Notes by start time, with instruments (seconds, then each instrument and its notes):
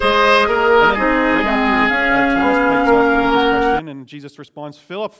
0.00 bassoon G#3, clarinet G#4, oboe C5, flute D#5
0.47 bassoon A#3, oboe A#4
0.93 bassoon C4, clarinet D#4, oboe G#4
1.42 bassoon G#3, clarinet C4
1.88 bassoon C#4, clarinet C#4, flute F5
2.41 bassoon B3
2.85 bassoon A#3, oboe A#4
3.33 flute F#5